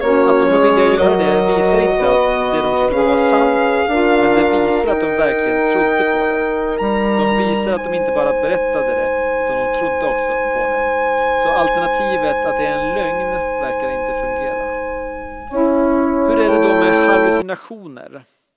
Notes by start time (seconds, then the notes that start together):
0.00 A#3 C#4 F#4 C#5
0.49 G#3 G#4
0.97 F#3 F#4 A#4 D#5
1.96 B3 B4
2.89 C#4 G#4 F5
3.87 D4 F4 A#4
4.84 D#4 G5
6.78 G3 A#5
7.75 G#3 C5 G#5
15.49 C#4 E4 C#5
16.46 A3 G5